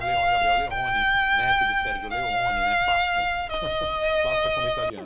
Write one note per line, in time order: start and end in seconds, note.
0.00 0.70 F5
0.70 2.10 G5
2.10 3.49 F5
3.49 4.90 D#5